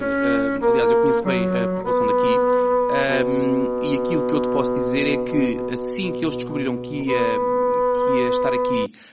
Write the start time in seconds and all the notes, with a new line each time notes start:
0.00 C#4
0.60 A#3
1.24 F#3
1.83 B3
3.06 B2
7.06 B3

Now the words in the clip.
Eh, aliás, eu conheço bem a população daqui. Ahm, e aquilo que eu te posso dizer é que assim que eles descobriram que ia, que ia estar aqui